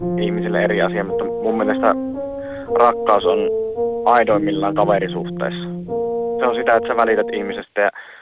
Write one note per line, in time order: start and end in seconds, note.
0.00 1.06 F3
1.07 1.60 A#3
1.60 2.13 C4
2.13 2.67 C#4
2.68 3.21 A#3
3.21 3.75 A3
3.75 4.28 A#3
4.30 4.79 D#3
4.79 5.87 F3
5.88 7.61 A#3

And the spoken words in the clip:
ihmisille eri asia, mutta mun mielestä rakkaus on aidoimmillaan kaverisuhteessa. Se on sitä, että sä välität ihmisestä ja